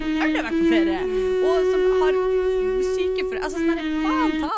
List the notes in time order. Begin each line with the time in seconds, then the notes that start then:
0.00 D#4
0.50 E4
0.97 F#4
3.55 E4
3.77 D#4